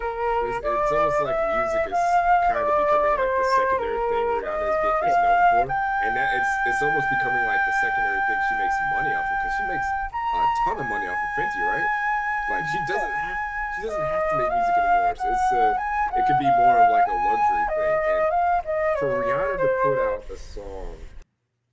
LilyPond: \new Staff \with { instrumentName = "flute" } { \time 4/4 \tempo 4 = 95 ais'4 d''4 e''4 f''4 | d''4 c''4 ais'4 dis''4 | f''4 g''2.~ | g''1 |
ais''4 gis''2.~ | gis''2 dis''4 f''4 | fis''4 gis''8 fis''8 f''4 gis''4 | dis''4 f''8 dis''8 cis''4 c''4 | }